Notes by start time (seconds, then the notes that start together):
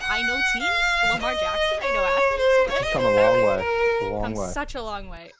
0.00 F#5
0.59 F5
1.20 D#5
1.81 C#5
2.37 C5
2.69 C#5
2.82 D#5
2.98 C5
3.58 A#4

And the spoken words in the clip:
I know teams. Lamar Jackson, I know athletes. What? You've come a long way. A long come way. Such a long way.